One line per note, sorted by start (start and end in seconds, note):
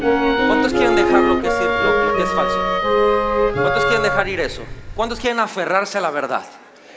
0.00 0.37 A#3
0.00 0.36 C#4
0.00 0.69 A#4
0.00 0.71 F#5
0.37 0.73 C4
0.37 0.70 D#4
0.69 1.08 C#4
0.69 1.40 F4
0.69 1.39 G#4
0.69 1.07 F5
1.07 1.42 C4
1.07 1.42 D#5
1.42 1.77 A#3
1.42 2.82 A#4
1.42 2.81 C#5
1.42 2.13 F5
1.82 2.14 G#3
2.13 2.82 F#3
2.13 3.53 D#5
2.81 3.53 G#3
2.81 4.23 G#4
2.81 3.52 C5
3.53 4.25 C#3
3.53 4.24 C#5
3.53 4.24 F5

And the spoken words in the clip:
¿Cuántos quieren dejar lo que es, lo, lo que es falso? ¿Cuántos quieren dejar ir eso? ¿Cuántos quieren aferrarse a la verdad?